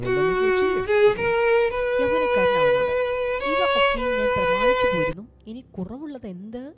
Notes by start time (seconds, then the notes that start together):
0.05 F#4
0.86 G#4
1.16 A#4
1.70 B4
3.39 C#5
3.96 B4